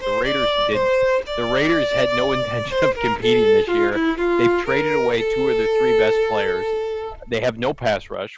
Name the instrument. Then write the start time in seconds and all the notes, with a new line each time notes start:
violin
0.00 C5
0.24 D5
0.73 C5
1.26 D5
2.70 C5
2.94 A#4
3.22 A4
3.67 F4
3.94 E4
4.17 F4
4.65 A#4
5.18 A4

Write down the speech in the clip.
The Raiders mm-hmm. didn't. The Raiders had no intention of competing this year. They've traded away two of their three best players. They have no pass rush.